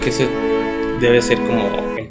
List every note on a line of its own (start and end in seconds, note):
0.00 0.98 A3
0.00 0.97 C#4
0.00 1.97 E4
0.00 0.99 A4
1.00 1.97 G#3
1.00 1.97 B3
1.00 1.97 B4